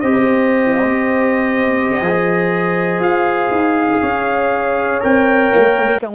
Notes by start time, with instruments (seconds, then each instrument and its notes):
0.00 tuba C4, trombone G4, horn C5, trumpet D#5
2.00 tuba F3, trombone G#4
2.99 tuba F4, trumpet F5
3.50 tuba D#4
4.00 tuba C#4, horn C#5
5.00 tuba C4, trombone A#4, trumpet G5
5.51 tuba A#3